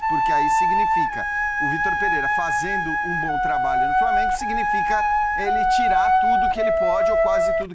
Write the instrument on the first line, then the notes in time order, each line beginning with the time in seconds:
flute
0.00 A5
1.09 G#5
3.27 F#5
4.38 G#5
5.44 F#5
6.55 E5